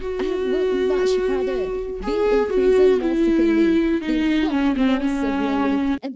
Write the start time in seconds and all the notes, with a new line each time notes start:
0.00 F#4
2.02 G#4
2.49 F#4
3.01 E4
4.01 D#4
4.50 C#4
4.76 C4
5.00 C#4